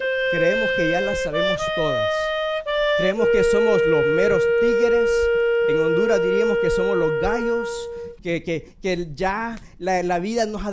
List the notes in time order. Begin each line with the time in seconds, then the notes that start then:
0.00 C5
1.31 D5
1.58 D#5
2.65 D5
3.15 A#4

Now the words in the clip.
creemos que ya las sabemos todas. Creemos que somos los meros tigres. En Honduras diríamos que somos los gallos, que, que, ya la, la, vida nos ha